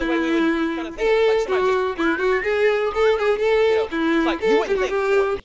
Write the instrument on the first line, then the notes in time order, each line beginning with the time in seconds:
violin
0.00 E4
0.98 A4
1.47 F#4
1.97 E4
2.18 F#4
2.43 G#4
2.94 A4
3.19 G#4
3.38 A4
3.91 E4
4.40 A4
4.67 G4
4.76 F#4
4.88 G4